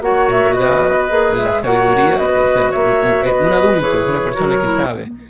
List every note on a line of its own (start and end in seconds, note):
0.00 0.54 A#3
0.00 1.09 F#4
0.00 0.55 C#5
0.00 0.29 F#5
0.30 0.52 E5
0.52 1.62 B4
0.52 1.34 D#5
0.60 1.10 B3
1.09 1.37 A#3
1.09 1.63 G#4
1.36 1.65 G#3
1.36 1.63 E5
1.62 2.18 A#3
1.62 3.79 F#4
1.62 2.16 C#5
1.62 2.17 F#5
2.17 2.72 B3
2.17 2.70 B4
2.17 2.71 D#5
2.70 3.25 A#3
2.70 3.25 C#5
2.70 3.25 E5
3.25 3.79 B3
3.25 4.33 B4
3.25 3.80 D#5
3.80 4.35 E3
3.80 4.33 G#4
3.80 4.86 C#5
4.33 4.86 F#3
4.33 4.60 F#4
4.33 4.86 A#4
4.62 4.86 E4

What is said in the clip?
en verdad la sabiduría, o sea, un adulto, una persona que sabe